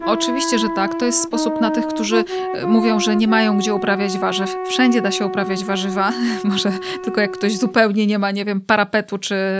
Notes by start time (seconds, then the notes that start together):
0.00 E4
1.30 D#4
2.08 F4
2.26 F#4
2.58 F4
3.23 F#4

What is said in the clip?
Oczywiście, że tak. To jest sposób na tych, którzy e, mówią, że nie mają gdzie uprawiać warzyw. Wszędzie da się uprawiać warzywa, może tylko jak ktoś zupełnie nie ma, nie wiem, parapetu czy